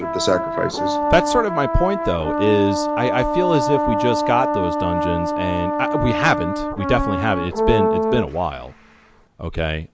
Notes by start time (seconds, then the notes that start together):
0.00 E4
0.75 D4
1.46 E4
2.23 D4
6.76 C#4
7.54 A3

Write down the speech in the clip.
of the Sacrifices. That's sort of my point, though. Is I, I feel as if we just got those dungeons, and I, we haven't. We definitely haven't. It's been it's been a while. Okay,